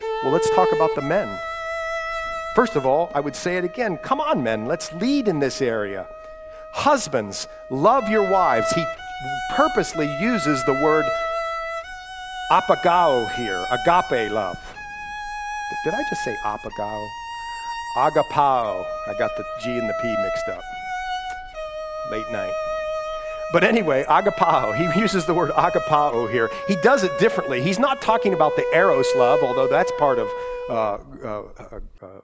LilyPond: \new Staff \with { instrumentName = "violin" } { \time 4/4 \tempo 4 = 62 a'4 e''2 dis''4~ | dis''1~ | dis''16 e''4 fis''4 e''4.~ e''16~ | e''16 fis''2. gis''8.~ |
gis''4~ gis''16 ais''2 dis''8.~ | dis''16 e''4 fis''4 dis''4.~ dis''16~ | dis''4 e''4 dis''4 cis''4~ | cis''4 b'2. | }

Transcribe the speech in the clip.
Well, let's talk about the men. First of all, I would say it again. Come on, men, let's lead in this area. Husbands, love your wives. He purposely uses the word apagao here, agape love. Did I just say apagao? Agapao. I got the G and the P mixed up. Late night. But anyway, agapao, he uses the word agapao here. He does it differently. He's not talking about the eros love, although that's part of uh, uh, uh, uh,